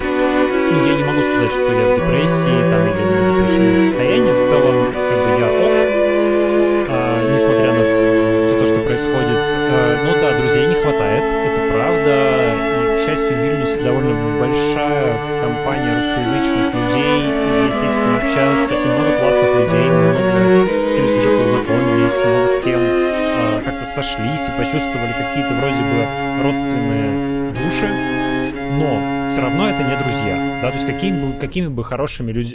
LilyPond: <<
  \new Staff \with { instrumentName = "violin" } { \time 4/4 \tempo 4 = 61 b'2 cis''2 | b'4 d''2 cis''4~ | cis''4 fis''2 e''4~ | e''2 fis''2~ |
fis''2 e''4 d''4 | cis''4 b'4 cis''4 dis''4 | f''1 | gis''4 f''2. | }
  \new Staff \with { instrumentName = "violin" } { \time 4/4 fis'4 b'2 ais'4 | fis'4 b'2 a'4~ | a'1~ | a'1~ |
a'4 d''4. cis''4 b'8~ | b'8 ais'4 gis'16 fis'16 f'8 ais'8 gis'4~ | gis'1~ | gis'1 | }
  \new Staff \with { instrumentName = "viola" } { \time 4/4 d'8 e'8 fis'4 g'4 fis'8 e'8 | d'4 fis'4 f'4 e'4~ | e'4 d'2 cis'4~ | cis'2 d'2~ |
d'8 e'8 d'8 cis'8 b8 cis'8 d'8 fis'8 | g'8 fis'8 dis'4 cis'8 fis'8 f'8 dis'8 | cis'1 | dis'4 cis'2. | }
  \new Staff \with { instrumentName = "cello" } { \time 4/4 b8 cis'8 d'8 b8 e4 fis4 | b,4 b8 a8 gis4 a4 | a,4 d2 a4~ | a2 d2 |
d'8 cis'8 b8 a8 gis8 ais8 b4 | e8 fis8 gis4 ais4 c'4 | cis'2 cis2 | c4 cis2. | }
>>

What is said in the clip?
ну, я не могу сказать, что я в депрессии там или у меня депрессивное состояние. В целом, как бы я ок, а, несмотря на все то, что происходит. А, но да, друзей не хватает, это правда. И, к счастью, в Вильнюсе довольно большая компания русскоязычных людей, и здесь есть с кем общаться, и много классных людей. Мы много с кем здесь уже познакомились, много с кем а, как-то сошлись и почувствовали какие-то вроде бы родственные души но все равно это не друзья, да, то есть какими бы, какими бы хорошими люди,